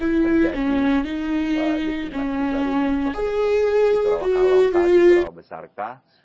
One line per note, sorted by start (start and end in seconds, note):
0.00 0.53 E4
0.54 1.04 C#4
1.04 2.10 D#4
2.12 3.14 C#4
3.14 4.19 G#4
4.21 4.71 F#4
4.71 5.24 F4